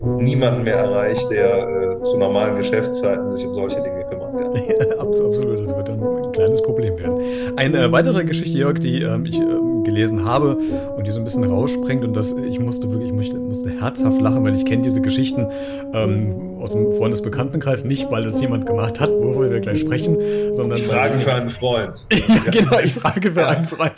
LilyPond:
\new Staff \with { instrumentName = "tuba" } { \time 4/4 \tempo 4 = 90 b,4 b4 ais4 b4~ | b4. cis'4 b8 a8 gis8~ | gis8 cis'8 b8 a4 b4 e8~ | e2 e'4. dis'8 |
cis'4 b2.~ | b4 c'2 cis'4 | fis4 gis4 cis4 cis'8 c'8 | ais8 gis8 g8 dis8 gis2 | }